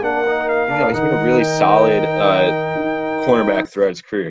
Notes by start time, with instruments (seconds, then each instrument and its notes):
0.00 tuba A#3, trombone D4, horn A#4, trumpet F#5
0.27 trombone D#4
0.48 trumpet F5
0.69 trombone D4
0.93 tuba D#3, trombone D#4, trumpet F#5
1.39 trumpet G5
2.75 tuba D#4